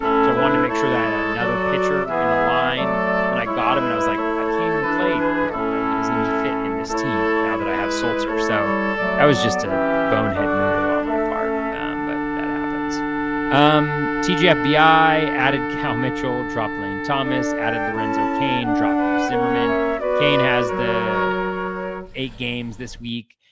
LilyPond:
<<
  \new Staff \with { instrumentName = "flute" } { \time 4/4 \tempo 4 = 87 a'8 b'8 cis''4 d''4 e''4 | d''4 cis''8 b'8 cis''4 b'4 | a'2 cis''4 b'4 | cis''4 d''4 e''4 d''4 |
e''4 fis''2.~ | fis''1~ | fis''4. g''8 a''4 fis''4~ | fis''8 e''8 d''4 cis''2 | }
  \new Staff \with { instrumentName = "oboe" } { \time 4/4 e'4 a'2 gis'4 | a'4 e'4. a'4 gis'8 | e'2 a'4 b'4 | a'2 g'4 fis'4 |
a'1~ | a'1~ | a'2.~ a'8 b'8 | cis''4 b'4 ais'2 | }
  \new Staff \with { instrumentName = "clarinet" } { \time 4/4 cis'8 d'8 e'4 fis'4 b4 | a4 e'2 d'4 | cis'2 e'2~ | e'4 a8 b8 cis'4 d'4~ |
d'8 cis'8 d'2.~ | d'1~ | d'2 e'4 d'4 | cis'4 fis'2. | }
  \new Staff \with { instrumentName = "bassoon" } { \time 4/4 a,4 a8 gis8 fis4 e4 | fis4 gis4 a4 e4 | a,2 a4 gis4 | a8 g8 fis4 e4 d4 |
a4 d2.~ | d1~ | d4 d'4 cis'4 d'4 | ais4 b4 fis2 | }
>>